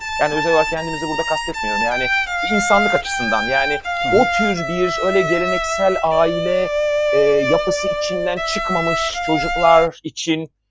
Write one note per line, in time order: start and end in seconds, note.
0.00 0.76 A5
0.76 1.52 A#5
1.54 1.91 A5
1.91 2.26 G5
2.26 3.02 F5
3.04 3.80 G5
3.84 4.55 F5
4.55 6.07 E5
6.11 8.36 D5
8.36 9.12 E5
9.13 9.88 F5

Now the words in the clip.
Yani özel olarak kendimizi burada kastetmiyorum. Yani insanlık açısından yani tamam. o tür bir öyle geleneksel aile e, yapısı içinden çıkmamış çocuklar için